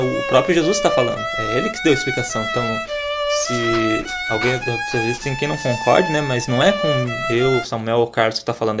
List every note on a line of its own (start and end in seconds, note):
0.00 0.57 C#5
0.61 1.16 D5
1.16 1.74 E5
1.74 2.29 F#5
2.29 2.87 E5
2.87 3.45 D5
3.45 4.02 E5
4.04 4.60 F#5
4.60 5.18 G#5
5.21 6.48 A5
6.48 7.05 D5
7.07 7.36 E5
7.37 7.65 F5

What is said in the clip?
O próprio Jesus está falando. É ele que deu a explicação. Então, se alguém, às vezes tem quem não concorde, né? Mas não é com eu, Samuel ou Carlos que está falando.